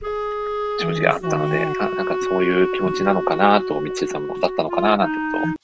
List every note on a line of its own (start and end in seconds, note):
0.01 1.19 G#4
1.19 4.64 F#4
4.66 4.96 F4
4.97 5.56 D#4